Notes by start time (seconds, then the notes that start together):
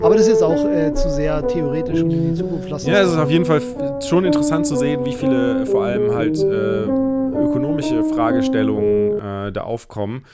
0.01 A3
0.49 D4
0.93 C#4
1.42 B3
1.90 E3
2.37 F#3
2.84 B3
3.75 C#4
4.24 D4
4.72 B3
5.21 C4
5.66 G3
5.92 G#3
6.15 D#3
6.37 G3
6.85 C4
7.34 D4
7.81 D#4
8.27 C4
8.75 G#3